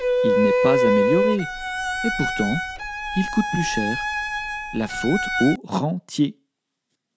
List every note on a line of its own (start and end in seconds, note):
0.00 1.38 B4
1.38 2.78 F#5
2.79 4.88 G#5
4.88 5.56 F#5